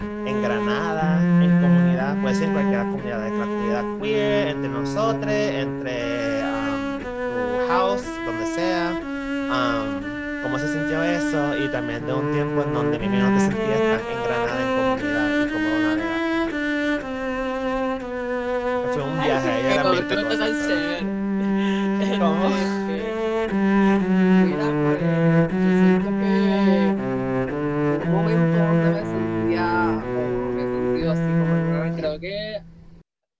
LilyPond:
\new Staff \with { instrumentName = "cello" } { \time 4/4 \tempo 4 = 60 gis4 f4 g4 gis4 | cis2 cis'4 b4 | e'4 cis'4 d'2 | d4 g8 a8 ais8 c'8 d'8 dis'8 |
e'8 d'8 c'4 b4 c'4 | d'4 g2 a8 g8 | fis8 d8 e8 fis8 g4 c8 d8 | e4 a,4 b,4 e4 | }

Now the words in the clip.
engranada en comunidad, puede ser en cualquier comunidad, la comunidad queer, entre nosotros, entre tu house, donde sea. ¿Cómo se sintió eso? Y también de un tiempo en donde mismo no te sentías tan engranada en comunidad y cómo lo navegas. Me fue un viaje, ahí eran 20 cosas. Pero... ¿Cómo? Este, mira, pues yo siento que un momento donde me sentía o me he sentido así como en creo que